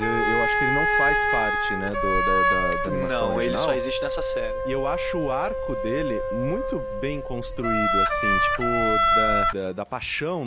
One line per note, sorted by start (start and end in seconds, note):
0.00 1.90 G#4
1.93 2.88 C#5
2.88 7.62 C5
7.62 8.10 E5
8.10 8.57 D5
8.60 9.53 E5